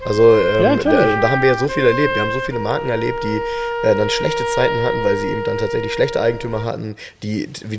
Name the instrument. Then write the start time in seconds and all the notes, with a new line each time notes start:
oboe
0.00 C5
0.85 G4
1.67 C5
2.51 A#4